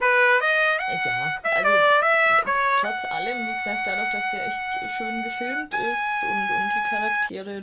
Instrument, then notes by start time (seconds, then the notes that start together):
trumpet
0.00 B4
0.41 D#5
0.78 F#5
1.44 E5
1.64 D5
2.02 E5
2.46 C#5
2.84 F#5
5.71 G#5